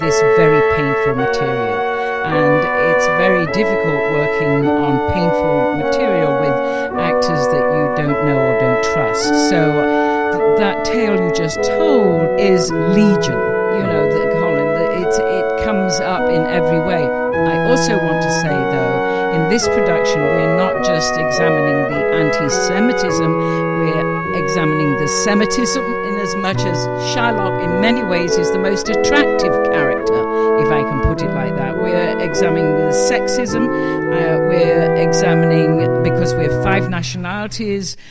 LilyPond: <<
  \new Staff \with { instrumentName = "trumpet" } { \time 4/4 \tempo 4 = 52 e''4 fis''4 d''4 e''4 | fis''2 d''4 e''4 | fis''4 e''2 b'4 | e''4 fis''2 gis''4 |
fis''4 e''4 dis''4 e''8 fis''8 | cis''2. b'4~ | b'4 e''8 d''8 cis''4 b'4~ | b'4 a'4 g'4 fis'4 | }
  \new Staff \with { instrumentName = "horn" } { \time 4/4 cis''2 b'4 a'4~ | a'8 b'8 cis''4 b'4 a'4~ | a'2 gis'8 fis'8 gis'8 a'8 | b'4 cis''4 b'2 |
ais'4 b'8 cis''8 dis''8 cis''8 b'4~ | b'4 ais'2 fis'4~ | fis'4 e'2.~ | e'4 fis'4 e'4. dis'8 | }
  \new Staff \with { instrumentName = "trombone" } { \time 4/4 a'4 fis'2 e'4 | d'4 cis'4 fis'4 e'4 | d'4. cis'8 b4 e'4~ | e'2 dis'4 e'8 dis'8 |
cis'4 gis'4 fis'4 gis'4~ | gis'4 fis'2 d'4~ | d'8 cis'8 b4 a4 g8 a8 | b4 c'8 b2~ b8 | }
  \new Staff \with { instrumentName = "tuba" } { \time 4/4 a4 ais4 b4 cis'4 | d'4 ais4 b4 cis'4 | d'4 a4 gis8 fis8 e8 fis8 | gis4 a4 b4 e4 |
fis4 gis8 ais8 b8 ais8 gis8 fis8 | e4 fis2 b,4 | b8 a8 gis4 a4 e8 fis8 | g4 dis4 e4 b,4 | }
>>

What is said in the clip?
this very painful material. And it's very difficult working on painful material with actors that you don't know or don't trust. So th- that tale you just told is legion. You mm-hmm. know, the, Colin, the, it it comes up in every way. I also want to say, though, in this production, we're not just examining the anti Semitism, we're examining the Semitism in as much as Shylock, in many ways, is the most attractive character, if I can put it like that. We're examining the sexism, uh, we're examining, because we have five nationalities,